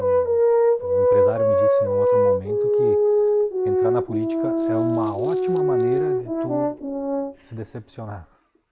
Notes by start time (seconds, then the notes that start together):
0.00 B4
0.25 A#4
0.80 B4
1.34 C#5
1.85 B4
2.44 G#4
3.50 F#4
4.08 E4
5.14 F#4
6.26 E4
6.48 D4
6.80 C#4